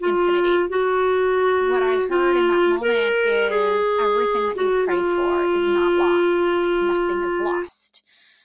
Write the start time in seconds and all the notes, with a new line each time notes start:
0.00 F4
0.69 F#4
2.08 F4
2.80 A#4
3.50 G#4
4.55 F#4
4.87 F4